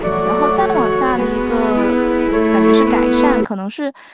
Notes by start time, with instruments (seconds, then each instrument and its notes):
0.00 double bass F#3, viola A3, violin F#4, flute D5
0.57 flute C#5
1.16 double bass G#3, viola B3, flute B4
1.75 violin E4
2.31 viola A3, double bass A3, flute C#5
2.85 viola B3, flute B4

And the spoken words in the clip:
然后再往下的一个感觉是改善，可能是